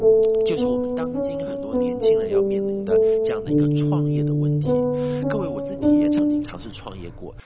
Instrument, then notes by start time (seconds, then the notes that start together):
tuba
0.00 A3
0.57 B3
1.13 C#4
1.72 B3
2.00 A3
2.29 G3
2.87 A3
3.47 D3
4.65 B3
5.22 C#4
5.82 D4